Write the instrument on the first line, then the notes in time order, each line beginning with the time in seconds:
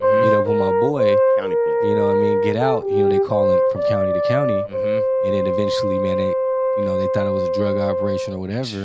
horn
0.00 C5
0.45 A#4
0.95 C5
1.42 A#4
2.57 A4
2.81 G4
3.28 C5
3.75 D5
4.71 C5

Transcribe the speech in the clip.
Mhm. Meet up with my boy. county police. You know what I mean? Get out. You know, they calling from county to county. hmm And then eventually, man, they, you know, they thought it was a drug operation or whatever.